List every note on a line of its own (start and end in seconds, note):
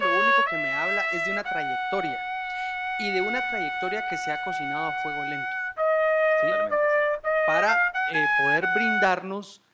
0.00 0.46 C#5
0.46 1.42 E5
1.44 5.76 F#5
5.76 6.70 D#5
6.70 7.18 D5
7.23 7.67 D#5
7.67 7.91 F5
7.93 8.13 F#5
8.13 8.61 G#5
8.61 9.09 F#5